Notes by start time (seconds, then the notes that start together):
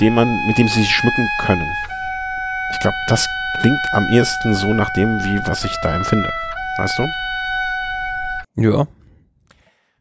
0.00 G#5
1.88 F#5
5.61 E5
6.55 F#5